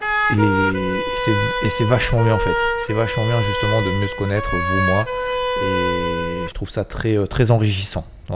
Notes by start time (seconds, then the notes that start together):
0.00 G#4
0.37 A#4
0.73 B4
2.17 A#4
2.87 B4
4.35 C#5
5.05 B4